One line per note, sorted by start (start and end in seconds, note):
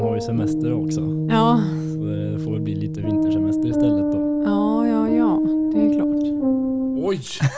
0.00 0.33 A#3
0.33 3.03 D#3
3.03 3.70 D#4
3.71 5.06 D4
5.07 5.73 D#4
5.73 6.40 D4
6.40 7.07 C4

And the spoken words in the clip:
har ju semester också. Ja, Så det får väl bli lite vintersemester istället då. ja, ja, ja. Det är klart. Oj,